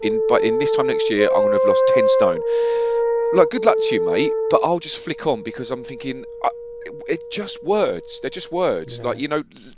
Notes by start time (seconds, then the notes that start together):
0.00 A4
1.16 C5
2.34 A#4
3.52 A4
4.68 A#4